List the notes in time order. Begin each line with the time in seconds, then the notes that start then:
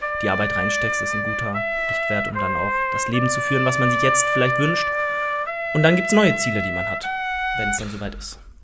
0.01 D5
1.53 E5
2.34 C5
3.12 D5
5.45 E5
7.02 F#5